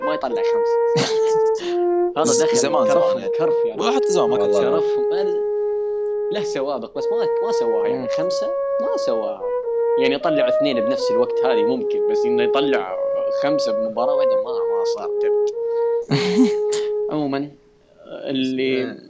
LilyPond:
\new Staff \with { instrumentName = "horn" } { \time 4/4 \tempo 4 = 112 c''8 ais'4. a'4 f'4 | ais'4 c''4 ais'4 gis'4~ | gis'1~ | gis'4 ais'2 cis''4~ |
cis''4. b'8 ais'4 dis''4 | cis''8 b'8 ais'4 gis'2 | cis''2 c''4 ais'4 | gis'4 ais'4 gis'2 | }